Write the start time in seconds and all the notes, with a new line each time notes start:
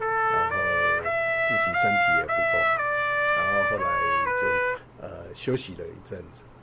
0.00 A4
0.50 D5
1.04 E5
1.73 F5
2.27 E5
2.77 D5
3.77 C#5
4.25 B4